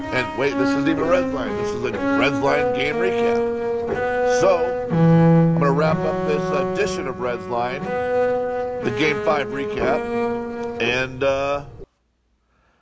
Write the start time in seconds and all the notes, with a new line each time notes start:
0.00 D#4
0.49 C#4
1.01 C4
1.46 G#3
1.96 C#4
2.45 B3
2.91 A#3
3.93 B3
4.91 E3
5.90 F#3
7.85 B3
8.83 G#3
9.85 A#3